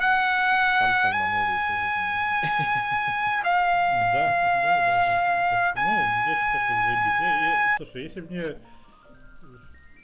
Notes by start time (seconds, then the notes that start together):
0.00 F#5
1.12 G#5
3.44 F5
5.75 G#5